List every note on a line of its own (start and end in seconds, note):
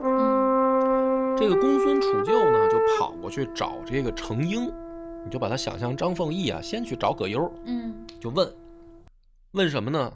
0.00 1.50 C4
1.50 2.26 G4
2.26 3.02 A4
3.02 9.08 E4